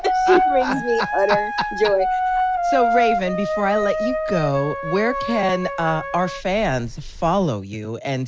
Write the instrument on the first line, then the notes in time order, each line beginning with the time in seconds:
flute
0.00 F#5
0.68 G#5
1.96 F#5
2.57 F5
3.22 D#5
4.51 C#5